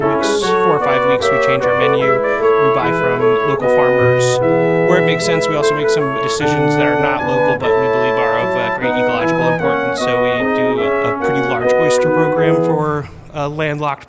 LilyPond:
<<
  \new Staff \with { instrumentName = "trumpet" } { \time 4/4 \tempo 4 = 150 a'8 b'8 cis''4 d''4 e''4 | d''4 e''8 d''8 cis''4 b'4 | cis''4 dis''2 e''4~ | e''2 c''8 b'8 cis''4 |
fis''2 gis''4 a''4~ | a''2 fis''4 gis''4 | fis''4 dis''2 e''4 | fis''4 dis''4 b'4 gis'4 | }
  \new Staff \with { instrumentName = "horn" } { \time 4/4 e'4 a'4 b'4 cis''4 | b'2 a'4 gis'8 b'8 | a'8 gis'8 fis'2 gis'4~ | gis'4 b'4 a'2~ |
a'2 b'4 cis''4~ | cis''2 b'2 | cis''4 b'4 gis'2 | fis'2. e'4 | }
  \new Staff \with { instrumentName = "trombone" } { \time 4/4 cis'4 fis'2 g'4 | fis'4 e'2.~ | e'4 b2.~ | b4 e'2. |
d'2. e'4~ | e'2 dis'4 e'8 dis'8 | cis'4 fis'4 dis'4 cis'4~ | cis'4 b2. | }
  \new Staff \with { instrumentName = "tuba" } { \time 4/4 a8 gis8 fis4 b4 ais4 | b8 a8 gis4 a4 e8 gis8 | a4 b4 b,4 e4~ | e4 gis4 a2 |
d4 d'8 cis'8 b4 a4~ | a4 fis4 b4 e4 | ais4 b4 c'4 cis'4 | ais4 b4 dis4 e4 | }
>>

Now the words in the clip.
weeks, four or five weeks, we change our menu. We buy from local farmers where it makes sense, we also make some decisions that are not local, but we believe are of uh, great ecological importance. So we do a pretty large oyster program for a landlocked